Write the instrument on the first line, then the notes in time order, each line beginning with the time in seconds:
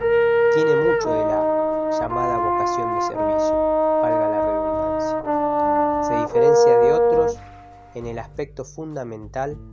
trombone
0.00 A#4
1.03 D#4
2.09 F4
3.13 D#4
5.24 D4
6.29 A#3